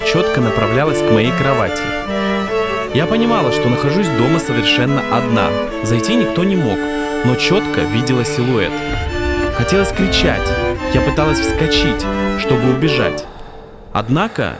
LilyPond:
<<
  \new Staff \with { instrumentName = "violin" } { \time 4/4 \tempo 4 = 145 e''8 g''8 e''4 d''4 e''4 | f''4 e''2 d''4~ | d''4.~ d''16 e''4 fis''4 e''16~ | e''8. d''4 cis''2 fis''16~ |
fis''1~ | fis''4 f''4 a''4 g''4 | fis''4 g''4 a''4 g''4 | fis''4 e''2 d''4 | }
  \new Staff \with { instrumentName = "violin" } { \time 4/4 d''4 cis''4 a'4 cis''4 | d''2 cis''4 a'4~ | a'2.~ a'8. b'16~ | b'4.~ b'16 a'2~ a'16~ |
a'1~ | a'2 d''2 | dis''4 d''4 c''4 ais'8 a'8~ | a'4 b'4 a'8 g'8 fis'4 | }
  \new Staff \with { instrumentName = "viola" } { \time 4/4 a'4 g'8 f'16 g'16 f'4 a'4~ | a'4 ais'4 a'8 g'16 fis'4~ fis'16~ | fis'4.~ fis'16 e'4 d'4 b16~ | b4.~ b16 e'2 d'16~ |
d'1~ | d'2 f'4 g'4 | c'4 g'8 f'8 dis'4 e'4 | d'2 cis'4 a4 | }
  \new Staff \with { instrumentName = "cello" } { \time 4/4 a2 d4 f8 a8 | d'4 g4 a4 d4~ | d4.~ d16 cis'4 d'4 gis16~ | gis4.~ gis16 a2 d'16~ |
d'4.~ d'16 d2~ d16~ | d2 d'4 ais4 | a4 b4 c'4 cis'4 | d'4 g4 a4 d4 | }
>>